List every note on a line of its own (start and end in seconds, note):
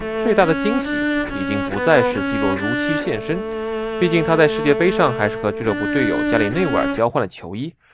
0.00 0.41 A3
0.43 0.85 C#4
0.85 1.28 D4
1.29 1.72 C#4
1.74 2.15 B3
2.15 2.58 C#4
2.60 3.03 D4
3.03 5.64 A3
5.66 6.53 D4
6.54 6.97 C#4